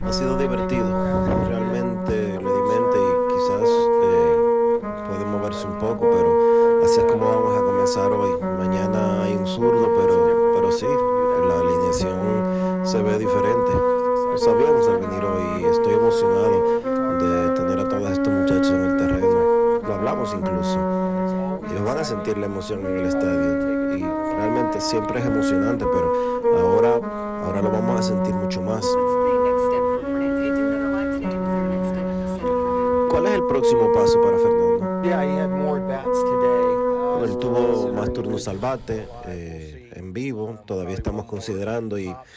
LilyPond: \new Staff \with { instrumentName = "bassoon" } { \time 4/4 \tempo 4 = 50 fis2 b4 ais4 | gis4 ais4 b4 fis4 | ais4 b4 fis4 b4 | ais8 gis8 ais4 c'4 cis'4 |
ais8 gis8 fis4 gis4 cis'4 | dis'4 cis'8 b8 ais8 gis8 fis4 | b4 cis'4 fis4 b4 | ais4 fis4 b4 b,4 | }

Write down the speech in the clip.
Ha sido divertido. Realmente le di mente y quizás eh, puede moverse un poco, pero así es como vamos a comenzar hoy. Mañana hay un zurdo, pero, pero sí, la alineación se ve diferente. Lo sabíamos al venir hoy y estoy emocionado de tener a todos estos muchachos en el terreno. Lo hablamos incluso. Ellos van a sentir la emoción en el estadio y realmente siempre es emocionante, pero ahora, ahora lo vamos a sentir mucho más. What's the next step for Fernando? Did he do another live today, and is there a next step set up for him? ¿Cuál es el próximo paso para Fernando? Yeah, he had more at bats today. Bueno, él tuvo más turnos al bate eh, en vivo, todavía estamos considerando y